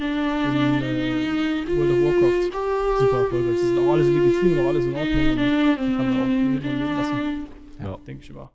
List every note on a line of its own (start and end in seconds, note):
0.00 0.82 D4
0.82 1.64 D#4
1.67 2.49 F4
2.53 3.30 G4
3.30 4.95 F4
4.95 5.36 D#4
5.36 5.76 D4
5.76 6.58 C4
6.63 7.45 D4